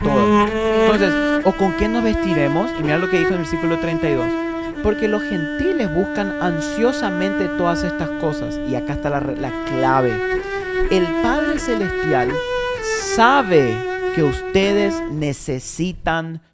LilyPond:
\new Staff \with { instrumentName = "cello" } { \time 4/4 \tempo 4 = 127 gis4 a4 d'4 e'4~ | e'2 fis'4 e'4~ | e'2 d'2~ | d'1~ |
d'1 | e'4 fis'4 g'8 fis'8 e'4 | d'8 e'8 fis'4 b'4 a'8 g'8 | fis'2. e'4 | }